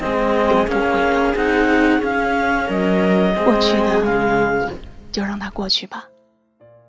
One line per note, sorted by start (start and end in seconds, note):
0.00 0.67 G#3
0.00 0.67 C4
0.00 2.66 G#4
0.00 0.67 D#5
0.67 1.34 A#3
0.67 1.34 C#4
0.67 1.35 F5
1.34 2.01 C4
1.34 1.99 D#4
1.34 2.02 F#5
1.99 3.32 C#4
1.99 2.69 C#4
1.99 2.70 F5
2.66 3.35 F#3
2.66 3.32 A#4
2.66 4.03 D#5
3.35 4.03 G#3
3.35 4.00 C4
3.35 4.69 G#4
4.00 4.69 C#3
4.00 4.67 G#3
4.00 4.70 F5